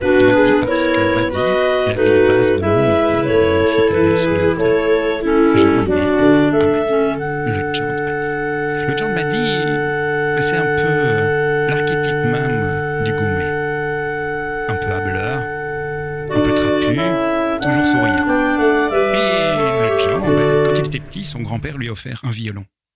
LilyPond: <<
  \new Staff \with { instrumentName = "clarinet" } { \time 4/4 \tempo 4 = 92 b'4 cis''4 dis''4 b'4 | e''4 cis''4 b'4 cis''4 | a'4 d''4 e''4 fis''4~ | fis''1~ |
fis''1~ | fis''1~ | fis''4 d''4 e''4 fis''4 | g''8 fis''8 e''2 d''4 | }
  \new Staff \with { instrumentName = "viola" } { \time 4/4 fis'8 gis'8 ais'4 b'4 fis'4 | b'4. a'4 gis'8 a'4 | e'4 fis'4 a'2~ | a'1~ |
a'1~ | a'1~ | a'1 | d''2 cis''4 a'4 | }
  \new Staff \with { instrumentName = "clarinet" } { \time 4/4 d'4 e'4 fis'4 dis'4 | e'1 | cis'4 d'4. cis'8 d'4~ | d'1~ |
d'1~ | d'1~ | d'4 fis'4 e'4 d'4~ | d'4 b'4 a'8 g'8 fis'4 | }
  \new Staff \with { instrumentName = "tuba" } { \time 4/4 b2. a4 | gis4 a4 e4 a4~ | a8 g8 fis8 d8 a4 d4~ | d1~ |
d1~ | d1~ | d4 d'4 cis'4 d'8 cis'8 | b8 a8 g4 a4 d4 | }
>>